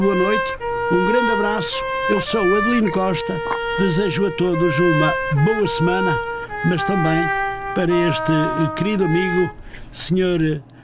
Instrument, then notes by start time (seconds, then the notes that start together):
oboe
0.00 C5
0.60 A#4
1.71 C5
2.25 D5
2.83 A#4
4.52 C5
5.35 G#4
5.62 A#4
6.48 G#4
6.76 G4
7.87 D#4
8.99 G#4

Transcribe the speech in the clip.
boa noite, um grande abraço eu sou Adelino Costa, desejo a todos uma boa semana, mas também para este querido amigo, Sr.